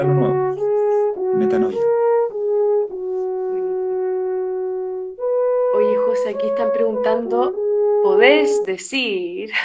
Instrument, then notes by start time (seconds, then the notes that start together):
horn
0.00 F#4
0.56 G#4
1.16 F#4
1.72 A#4
2.30 G#4
2.90 F#4
5.18 B4
6.32 C#5
6.92 B4
7.25 F#4
7.52 G#4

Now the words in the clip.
a lo nuevo. Metanoia. Buenísimo. Oye, José, aquí están preguntando, ¿podés decir